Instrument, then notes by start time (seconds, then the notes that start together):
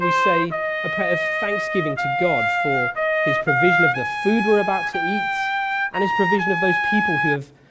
trumpet
0.00 C5
0.50 D#5
1.96 F5
2.95 D#5
3.46 F5
3.94 G#5
4.92 G5
5.93 A#5
6.38 G#5